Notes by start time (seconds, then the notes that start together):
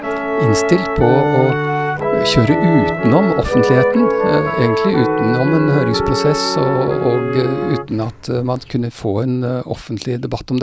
0.00 A3 C#4 A4 E5
0.99 D3 D4 F#5
1.48 F#4
1.96 G#3 E4 B4 E5
2.47 E3 D4 G#4
2.97 F#3 C#4 A4
3.44 G#3 B3 D5
3.50 B4
3.94 A3 C#4 C#5
4.18 D4
4.43 E4 A4
4.92 D#3 F#4 B4
5.42 F3 C#4 G#4
5.92 F#3 A4
6.42 F#4
6.89 C#3 G#4
7.37 F4